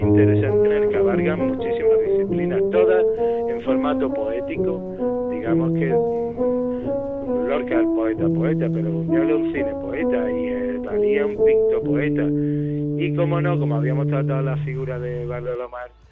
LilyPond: \new Staff \with { instrumentName = "tuba" } { \time 4/4 \tempo 4 = 132 gis,4 gis4 g8 f8 c'8 ais8 | a8 g8 f8 g8 a4 ais4 | c'4 cis'4 fis4 b4 | e4 ais4 b4 cis'4 |
b4 e'4 e2 | e'4 cis'4 b2 | gis4 a4 d2~ | d1 | }